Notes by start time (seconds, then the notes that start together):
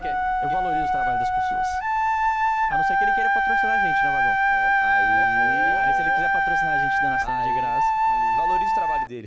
0.00 F#5
1.80 A5
2.70 G5
7.25 A5